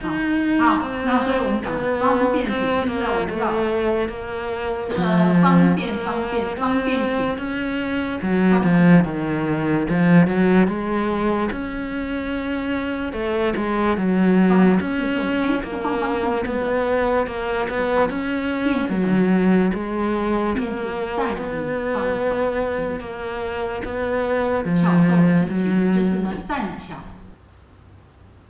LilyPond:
\new Staff \with { instrumentName = "cello" } { \time 4/4 \tempo 4 = 73 dis'4 c'4 b4 c'8 ais8 | a4 ais4 f4 ais4 | c'4 cis'4 fis8 f8 dis4 | f8 fis8 gis4 cis'2 |
a8 gis8 fis4 cis'4 ais4 | b4 ais8 b8 cis'4 fis4 | gis4 ais4 b2 | ais4 b4 f4 fis4 | }